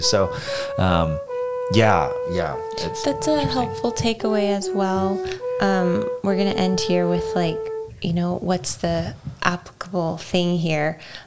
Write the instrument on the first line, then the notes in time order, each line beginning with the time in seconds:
horn
0.00 B4
0.44 C#5
1.27 B4
2.51 A4
4.20 G4
4.61 F#4
5.39 B4
6.27 A4